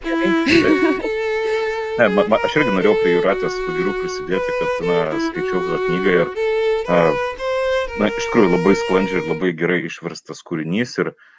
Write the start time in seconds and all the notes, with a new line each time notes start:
0.04 E4
0.49 F#4
1.01 A4
2.04 G#4
2.30 A#4
2.54 B4
2.80 A4
3.28 F#4
4.32 B4
4.81 A4
5.11 E4
5.34 F#4
6.35 A4
6.85 B4
7.38 C5
7.87 A#4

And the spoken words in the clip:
Gerai. ne, ma, ma, aš irgi norėjau prie Juratės pagirų prisidėti, kad na, skaičiau tą knygą ir na, iš tikrųjų labai sklandžiai ir labai gerai išverstas kūrinys ir